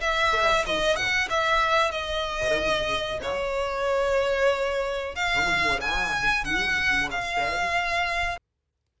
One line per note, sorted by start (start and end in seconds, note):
0.00 0.65 E5
0.66 0.96 D#5
0.96 1.28 F#5
1.29 1.91 E5
1.91 3.20 D#5
3.22 5.15 C#5
5.15 5.79 F5
5.80 6.44 G#5
6.44 7.09 F#5
7.11 8.38 F5